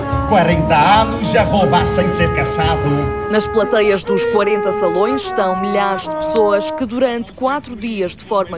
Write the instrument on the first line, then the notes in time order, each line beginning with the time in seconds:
trombone
0.00 C#4
0.39 D#4
0.83 C#4
1.22 D#4
1.59 G#4
4.05 A#4
4.42 G#4
5.23 F#4
6.04 D#4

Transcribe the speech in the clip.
40 anos a roubar sem ser caçado. Nas plateias dos 40 salões estão milhares de pessoas que, durante quatro dias de forma